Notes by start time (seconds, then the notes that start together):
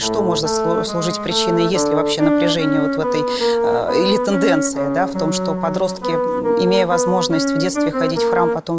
0.00 A2
0.43 A3
0.86 G#3
1.29 A3
1.72 D3
2.17 D4
2.57 C#4
3.00 B3
3.39 A#3
3.86 B3
4.28 C#4
4.73 C#3
5.13 F#3
6.00 B3
6.42 A#3
6.88 B3
7.28 C#4
7.74 D4
7.92 C4
8.14 A#3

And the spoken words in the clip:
что может служить причиной, есть ли вообще напряжение вот в этой, э, или тенденция да, в том, что подростки, имея возможность в детстве ходить в храм, потом